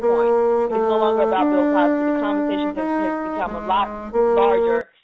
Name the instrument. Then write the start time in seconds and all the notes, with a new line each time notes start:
bassoon
0.00 A#3
0.69 A3
1.36 D4
2.75 D#4
3.45 G#3
4.12 A#3